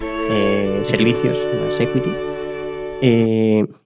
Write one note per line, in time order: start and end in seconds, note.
0.00 0.61 A3
0.00 0.62 E4
0.00 3.26 A4
0.00 0.63 C#5
0.61 3.26 D3
0.61 3.26 F#4
0.61 3.26 D5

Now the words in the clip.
eh, servicios, más equity. Eh,